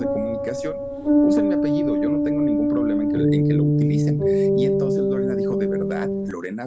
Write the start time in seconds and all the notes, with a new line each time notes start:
0.00 C#4
1.04 D4
3.15 D3
4.19 G3